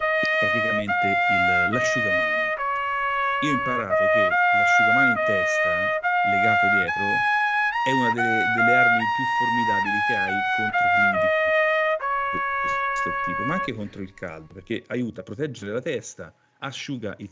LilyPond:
\new Staff \with { instrumentName = "trumpet" } { \time 4/4 \tempo 4 = 140 dis''2 f''2 | dis''2 cis''2~ | cis''4 dis''4 f''2 | dis''2 f''2 |
gis''2 ais''4 fis''4 | f''4 ais''2 gis''4 | fis''4 f''4 dis''2 | cis''1 | }